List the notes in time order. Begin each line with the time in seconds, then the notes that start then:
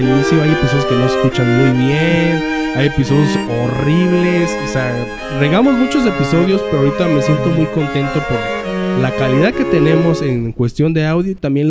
0.00 A#3 D4 G4 G5
0.23 E4
0.44 B3 F4 D5
0.69 G4
0.87 C4 D#5
1.11 C5
1.30 D4 F4 A#4 F5
1.73 D#4 G5
3.04 G3 A#5
3.45 G#3 C5 G#5
5.17 C4 G#4 D#5
5.63 C#4 C#5 F5
6.05 C#3
6.47 G#3 C5 D#5
7.78 C#4 C#5 F5
8.01 C4
8.21 A#3 A#4
8.46 G#3
8.63 F#3 D#5
9.06 G#3 G#4 C5
9.31 F#4
9.49 C#3 F4 G#4 C#5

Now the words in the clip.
el inicio, hay episodios que no escuchan muy bien, hay episodios horribles, o sea, regamos muchos episodios, pero ahorita me siento muy contento por la calidad que tenemos en cuestión de audio y también